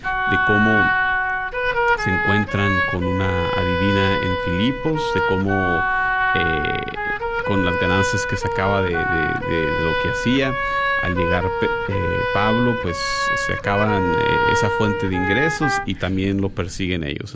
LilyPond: \new Staff \with { instrumentName = "oboe" } { \time 4/4 \tempo 4 = 121 fis'2. b'8 ais'8 | gis'4 cis''4 b'2~ | b'2 ais'4 fis'4~ | fis'2 gis'8 ais'8 b'4~ |
b'4 ais'4 fis'4 b'4~ | b'4 cis''4. b'8 ais'4 | b'2 cis''4. b'8 | ais'2~ ais'8 gis'4 g'8 | }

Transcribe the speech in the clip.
de cómo se encuentran con una adivina en Filipos, de cómo eh, con las ganancias que sacaba de, de, de, lo que hacía, al llegar eh, Pablo, pues se acaban eh, esa fuente de ingresos y también lo persiguen ellos.